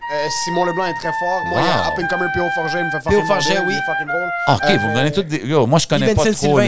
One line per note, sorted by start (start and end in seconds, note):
0.00 1.02 A#5
1.02 2.00 A5
2.00 3.01 G5
3.05 3.55 A5
3.55 4.05 G5
4.07 4.58 F5
4.58 5.09 G5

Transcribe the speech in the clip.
euh, Simon Leblanc est très fort. Moi, il y a Wow. Up and Comer P.O. Forget, il me fait fucking P.O. Forget, bander, oui. Il est fucking drôle. Ah, OK, Euh, vous me mais- donnez toutes des... Yo, moi, je connais Lee pas Vincent trop Sylvain.